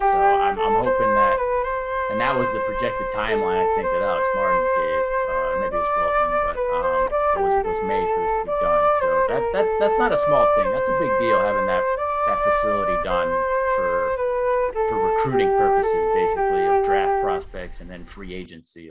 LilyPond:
\new Staff \with { instrumentName = "flute" } { \time 4/4 \tempo 4 = 110 g'4 a'8 c''4 b'8 c''4~ | c''2 a'4 c''4~ | c''2~ c''8 d''4. | b'8 c''8 d''8 g'8 a'4. d''8~ |
d''8 c''8 ais'8 a'4 d''4 c''8~ | c''2 d''2 | c''2 b'4 a'4 | g'4 a'4 g'2 | }